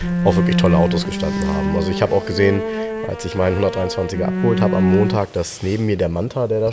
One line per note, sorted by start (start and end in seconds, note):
0.01 1.03 F3
1.03 2.06 G3
2.07 3.09 A3
3.09 4.13 A#3
4.13 5.16 F#3